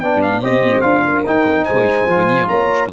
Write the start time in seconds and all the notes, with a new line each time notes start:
0.00 B3 D4 D5 G5
0.21 F5
0.41 C4 G4 C5 D#5
0.81 D4 F4 F5
1.04 A#4
1.25 D#4 G5
1.64 G#3 C5 G#5
2.05 F3 F4
2.47 A#3 C#5 A#5